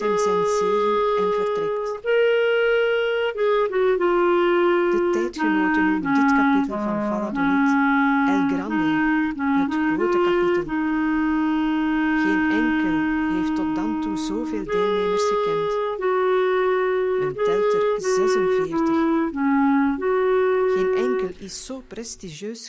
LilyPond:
\new Staff \with { instrumentName = "clarinet" } { \time 4/4 \tempo 4 = 90 gis'2. ais'4~ | ais'4 gis'8 fis'8 f'2 | dis'4 cis'4 gis4 cis'4~ | cis'4 dis'4 cis'8 dis'8 f'4 |
dis'1~ | dis'2 gis'2 | fis'2 gis'4 fis'4 | e'4 cis'4 fis'2 | }